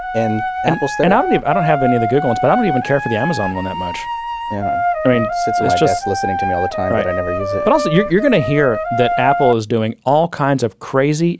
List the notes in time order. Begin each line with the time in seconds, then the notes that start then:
0.00 F#5
0.67 G#5
1.04 F#5
1.43 F5
2.12 F#5
2.81 G#5
3.53 A#5
4.59 F5
4.93 D#5
5.28 F5
6.00 G5
6.71 D#5
7.39 D5
8.16 D#5
8.84 F5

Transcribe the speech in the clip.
and And- Apple's third. And I don't even. I don't have any of the Google ones, but I don't even care for the Amazon one that much. yeah, I. I mean, It sits my just- desk listening to me all the time, Right. but I never use it. But also, you're, you're going to hear that Apple is doing all kinds of crazy